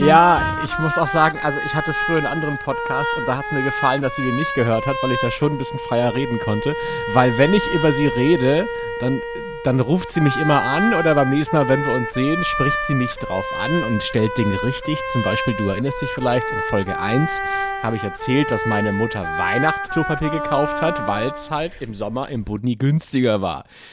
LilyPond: \new Staff \with { instrumentName = "oboe" } { \time 4/4 \tempo 4 = 89 dis'4 f'8 g'8 gis'2 | ais'4 gis'4 cis''4 c''4 | ais'1~ | ais'2. g'4~ |
g'4 a'4 d''4. c''8~ | c''4 b'4 c''4. b'8 | a'4 g'2 a'4~ | a'8 g'4 fis'8 d'2 | }